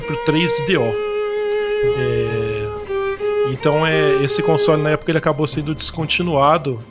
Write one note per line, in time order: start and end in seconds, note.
0.00 0.71 A#4
0.71 2.85 G#4
2.87 3.19 G4
3.19 3.55 G#4
3.59 3.91 A#4
3.91 4.26 G4
4.27 4.99 G#4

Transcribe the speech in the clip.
para o 3DO. É, então é, esse console na época ele acabou sendo descontinuado,